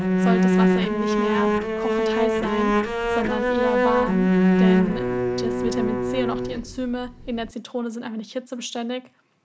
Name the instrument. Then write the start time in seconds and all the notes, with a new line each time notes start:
cello
0.00 F#3
0.83 G#3
1.61 A3
2.44 G#3
2.84 A#3
3.27 B3
4.07 F#3
4.88 B2